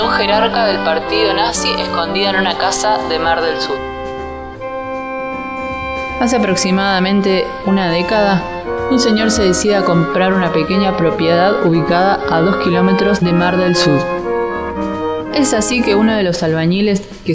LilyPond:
<<
  \new Staff \with { instrumentName = "oboe" } { \time 4/4 \tempo 4 = 118 g'8 a'8 b'4 c''4 d''8 c''8 | b'4 c''2.~ | c''4 g''2.~ | g''2. a''4~ |
a''4 fis''2 f''4 | dis''2 f''4 cis''4 | f''4 g''4 gis''2 | cis''4 dis''4 c''4 gis'4 | }
  \new Staff \with { instrumentName = "saxophone" } { \time 4/4 d'4 g'2 a'4 | g'1~ | g'4 c''2.~ | c''1~ |
c''4 cis''4 dis''4 cis''4~ | cis''4 c''4 cis''4 gis'4 | cis''2 dis''8 cis''8 c''4 | ais'2 gis'4 dis'4 | }
  \new Staff \with { instrumentName = "saxophone" } { \time 4/4 b8 c'8 d'4 e'4 d'4~ | d'4 e'2.~ | e'1~ | e'2. f'4~ |
f'2 dis'4 f'8 fis'16 gis'16 | ais'4 gis'2 f'4 | gis'4 ais'4 dis'4 f'4~ | f'4 dis'2 c'4 | }
  \new Staff \with { instrumentName = "bassoon" } { \time 4/4 g2 e4 fis4 | g4 c2.~ | c4 c'2.~ | c'2. f'4 |
f4 ais4 c'4 cis'4 | fis4 gis4 cis'4 cis4 | cis'8 c'8 ais4 c'4 f4 | ais8 gis8 g8 dis8 gis4 gis,4 | }
>>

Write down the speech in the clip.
un jerarca del partido nazi escondida en una casa de Mar del Sur. Hace aproximadamente una década, un señor se decide a comprar una pequeña propiedad ubicada a dos kilómetros de Mar del Sur. Es así que uno de los albañiles que